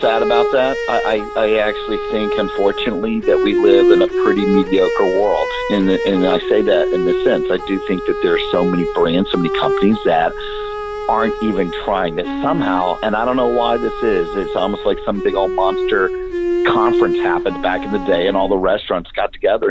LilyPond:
\new Staff \with { instrumentName = "viola" } { \time 4/4 \tempo 4 = 103 gis'4 ais'4 gis'2~ | gis'4. fis'8 f'4 fis'8 gis'8 | ais'4 b'4 ais'8 gis'8 fis'4~ | fis'4 gis'2. |
g'4 gis'2.~ | gis'4 cis'4 gis'2~ | gis'2 fis'2 | f'2 cis'2 | }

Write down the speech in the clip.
sad about that? I, I, I actually think, unfortunately, that we live in a pretty mediocre world. And, and I say that in the sense, I do think that there are so many brands, so many companies that aren't even trying to somehow, and I don't know why this is. It's almost like some big old monster conference happened back in the day and all the restaurants got together